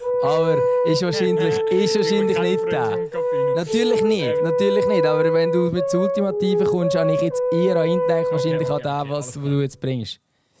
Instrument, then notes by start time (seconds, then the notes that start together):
horn
0.00 B4
1.05 A4
3.12 B4
3.66 A4
4.18 B4
5.74 C#5
6.27 G#4
6.78 C#5
7.30 B4